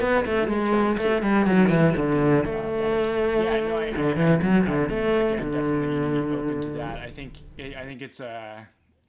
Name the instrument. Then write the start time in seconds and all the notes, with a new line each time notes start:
cello
0.00 B3
0.25 A3
0.47 G#3
0.97 A3
1.22 G3
1.46 F#3
1.69 E3
1.96 D3
2.45 A3
3.96 D3
4.16 E3
4.42 F#3
4.67 D3
4.89 A3
5.40 D3